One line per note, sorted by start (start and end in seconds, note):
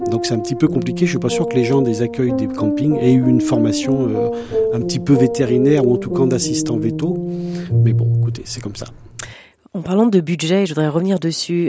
0.00 0.64 F4
0.67 1.27 F3
1.27 2.23 A#3
2.27 2.57 C4
2.57 2.89 D4
2.90 3.22 A#3
3.22 3.52 D#4
3.52 3.82 D4
3.82 4.13 C4
4.13 4.45 A#3
4.51 4.79 A3
4.79 5.11 F3
5.12 5.44 A#3
5.44 5.74 G#3
5.74 6.06 G3
6.09 6.40 F3
6.40 7.04 D#3
7.04 7.68 F3
7.69 8.33 A#2